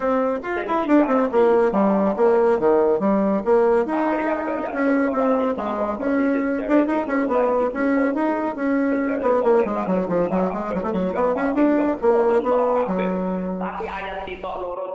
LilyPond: \new Staff \with { instrumentName = "bassoon" } { \time 4/4 \tempo 4 = 140 c'4 f'8 e'8 d'8 c'8 ais4 | g4 ais4 dis4 g4 | ais4 dis'2 cis'4 | c'4 gis4 cis'4. d'8 |
dis'8 cis'8 b4 cis'4 dis'4 | cis'4. b8 ais8 gis8 fis8 f8 | fis8 gis8 fis16 a16 fis8 b8 cis'8 d'4 | ais4 b4 fis2 | }